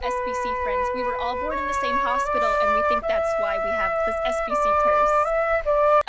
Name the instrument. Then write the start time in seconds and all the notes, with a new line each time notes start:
flute
0.01 B4
1.50 C#5
2.25 D5
3.02 E5
4.49 D5
5.24 E5
5.65 D5